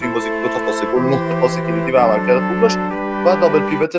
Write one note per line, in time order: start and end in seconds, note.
0.00 0.96 A3
0.00 1.91 E4
0.00 0.95 A4
0.00 2.90 C5
0.95 1.93 E3
0.95 1.92 G4
1.92 2.91 F#3
1.92 3.83 D4
1.92 2.90 A4
2.90 3.83 G3
2.90 3.83 G4
2.90 3.83 B4